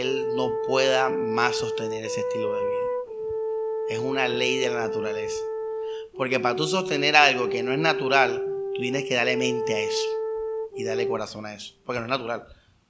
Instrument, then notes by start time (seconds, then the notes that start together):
horn
0.00 A4
2.03 B4
3.06 A4
6.13 F#4
7.17 G4
9.18 A4
10.71 G4